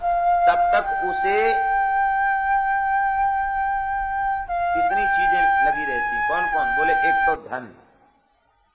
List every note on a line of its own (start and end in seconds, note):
0.00 0.80 F5
0.80 4.48 G5
4.48 4.89 F5
4.89 5.71 G5
5.71 6.53 G#5
6.53 7.35 G5